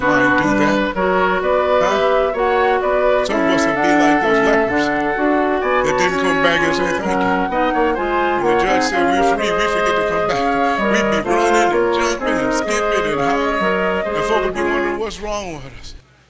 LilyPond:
<<
  \new Staff \with { instrumentName = "flute" } { \time 4/4 \tempo 4 = 128 b'2 cis''4 d''4 | e''4 fis''4 d''4 e''4 | fis''4 e''4 fis''2 | gis''8 a''8 gis''2 fis''4~ |
fis''4 gis''4 fis''4 f''4 | dis''2 f''4 dis''4 | f''4 cis''4 dis''2 | f''8 dis''2~ dis''8 cis''4 | }
  \new Staff \with { instrumentName = "oboe" } { \time 4/4 fis'4 b'4 ais'4 b'4~ | b'4 cis''4 b'4 a'4~ | a'1 | d''8 cis''2 b'8 ais'4 |
dis''8 cis''8 c''4 cis''8 gis'4 ais'8 | c''2 cis''2 | c''4 ais'4 gis'8 ais'8 c''4 | cis''2 c''4 gis'4 | }
  \new Staff \with { instrumentName = "clarinet" } { \time 4/4 d'2 fis'2 | g'4 fis'2 e'4 | d'4 cis'4 d'4 fis'4~ | fis'2 f'4 cis'4 |
dis'4 f'4. dis'8 f'8 g'8 | gis'2. ais'4 | f'2 dis'4 gis'4~ | gis'4 ais'4 gis'8 fis'8 f'4 | }
  \new Staff \with { instrumentName = "bassoon" } { \time 4/4 b4 g4 fis4 b4~ | b4 ais4 b4 cis'4 | d'4 a4 d4 d'4 | b4 cis'4 cis4 fis4 |
b8 ais8 gis4 ais8 c'8 cis'4 | gis2 cis'4 g4 | a4 ais4 c'4 gis4 | cis'4 fis4 gis4 cis4 | }
>>